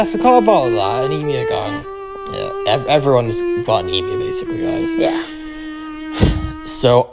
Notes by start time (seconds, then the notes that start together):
0.01 E4
0.62 F4
0.79 G4
1.22 A4
1.63 D4
1.82 G4
3.24 F4
3.66 F#4
4.45 E4
5.24 D#4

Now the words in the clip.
I forgot about that anemia gang. Yeah, ev- everyone's got anemia basically, guys. Yeah. So